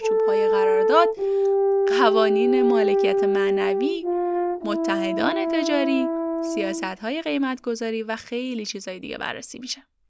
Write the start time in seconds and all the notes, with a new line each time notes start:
0.00 A4
1.17 G4
4.02 F4
4.60 E4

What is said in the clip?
های قرارداد، قوانین مالکیت معنوی، متحدان تجاری، سیاست های قیمت گذاری و خیلی چیزهای دیگه بررسی میشه.